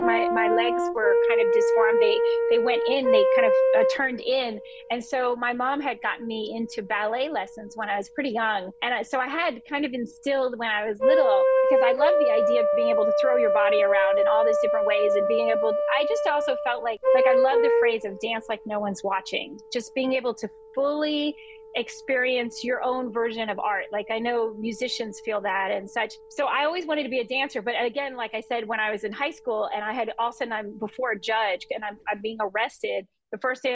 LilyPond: \new Staff \with { instrumentName = "horn" } { \time 4/4 \tempo 4 = 60 f'4 ais'2 c''4 | ais'1~ | ais'2. c''4 | d''1~ |
d''4 c''8 ais'8 a'2~ | a'1~ | a'1~ | a'1 | }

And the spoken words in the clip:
My my legs were kind of disformed. They they went in. They kind of uh, turned in, and so my mom had gotten me into ballet lessons when I was pretty young, and I, so I had kind of instilled when I was little because I love the idea of being able to throw your body around in all these different ways and being able. To, I just also felt like like I love the phrase of dance like no one's watching. Just being able to fully experience your own version of art. Like I know musicians feel that and such. So I always wanted to be a dancer. But again, like I said, when I was in high school and I had all of a sudden I'm before a judge and I'm, I'm being arrested the first day